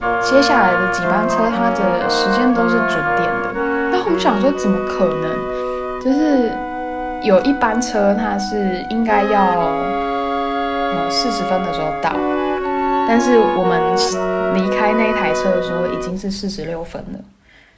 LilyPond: <<
  \new Staff \with { instrumentName = "flute" } { \time 4/4 \tempo 4 = 119 cis''2 c''4 ais'4 | c''4 cis''2.~ | cis''4 dis''2. | fis''1~ |
fis''2 gis''4 f''4~ | f''1 | fis''8 gis''8 a''4 gis''4 fis''4 | e''4 dis''2. | }
  \new Staff \with { instrumentName = "oboe" } { \time 4/4 f'2~ f'8 dis'8 cis'4 | fis'4 f'2 fis'4 | ais'4 b'2.~ | b'1~ |
b'2 dis''4 cis''4~ | cis''1 | b'4 cis''2. | ais'4 b'2. | }
  \new Staff \with { instrumentName = "clarinet" } { \time 4/4 ais2 a4 ais4~ | ais4. a8 ais4 cis'4 | fis'1 | dis'1~ |
dis'2 gis'2~ | gis'1 | fis'2 f'4 fis'4~ | fis'1 | }
  \new Staff \with { instrumentName = "bassoon" } { \time 4/4 ais,2 f4 fis8 f8 | dis4 f4 ais,4 ais4 | fis4 b2.~ | b1~ |
b2 c'4 cis'4~ | cis'1 | d'4 cis'4. b8 ais4 | fis4 b2 b,4 | }
>>